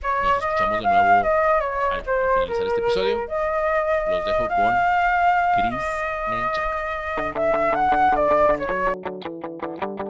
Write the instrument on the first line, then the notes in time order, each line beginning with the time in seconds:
flute
0.02 C#5
0.40 D#5
0.83 F5
1.22 D#5
1.60 C#5
2.06 C5
2.47 A#4
3.28 D#5
4.49 F5
5.70 D#5
7.34 E5
7.75 F#5
8.15 D5
8.58 C#5